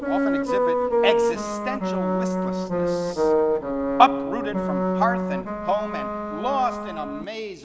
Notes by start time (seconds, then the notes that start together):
0.00 C#4
0.45 B3
0.89 A#3
1.33 G#3
1.79 F#3
2.68 F3
3.14 D#3
3.60 C#3
4.52 F#3
5.44 G#3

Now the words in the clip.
often exhibit existential listlessness uprooted from hearth and home and lost in a maze